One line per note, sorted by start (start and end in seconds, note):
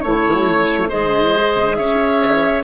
0.00 0.90 A3
0.00 0.89 E4
0.00 0.87 C#5
0.00 0.89 C#5
0.89 1.78 G#3
0.89 2.63 G#4
0.89 1.76 C5
0.89 1.75 D#5
1.75 2.63 C#4
1.75 2.63 C#5
1.75 2.62 E5